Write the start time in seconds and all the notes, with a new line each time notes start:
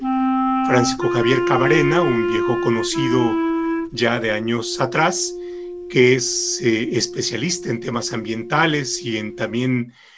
0.00 C4
0.98 F4
2.90 E4
3.87 F4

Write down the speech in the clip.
Francisco Javier Camarena, un viejo conocido ya de años atrás, que es eh, especialista en temas ambientales y en, también